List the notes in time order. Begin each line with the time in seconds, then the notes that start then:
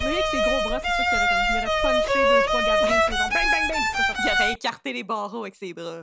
0.00 D#5
0.83 F5
1.65 D#5
2.07 C#5
2.47 D#5
2.89 E5
3.11 F#5
3.30 G#5
3.73 A5
3.93 G5
4.14 F#5